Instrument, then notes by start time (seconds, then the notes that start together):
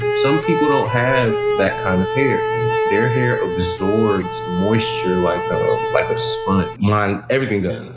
violin
0.00 G#4
0.42 A4
0.87 B4
1.26 G#4
1.69 A4
3.78 G#4
4.22 A4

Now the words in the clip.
Some people don't have that kind of hair. Their hair absorbs moisture like a like a sponge. Mine, everything does.